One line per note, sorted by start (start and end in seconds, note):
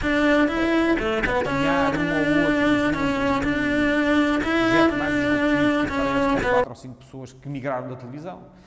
0.02 0.47 D4
0.47 0.97 E4
0.99 1.23 A3
1.26 1.45 B3
1.45 1.94 C#4
1.95 2.93 D4
2.93 3.42 C#4
3.43 4.42 D4
4.43 4.89 E4
4.89 5.87 D4
5.88 6.37 C#4
6.42 6.64 B3